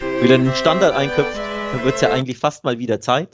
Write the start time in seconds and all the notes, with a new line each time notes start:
0.00 C3 E4 G4 C5
0.44 C4 G4 C5 E5
0.89 B3 D5 G5
1.13 A4
1.33 G#3 B4 E5
1.77 A3 C5
2.00 A4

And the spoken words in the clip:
wieder einen Standard einköpft. Da wird es ja eigentlich fast mal wieder Zeit.